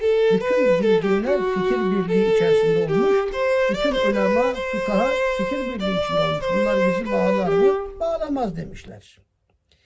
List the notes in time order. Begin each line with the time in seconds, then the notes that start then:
0.00 A4
0.40 B4
0.81 A4
1.02 G4
1.26 F#4
2.07 A4
2.87 G4
3.33 C5
3.74 D5
3.92 C5
4.12 B4
4.53 C5
5.79 D5
6.40 C5
7.05 B4
7.45 G4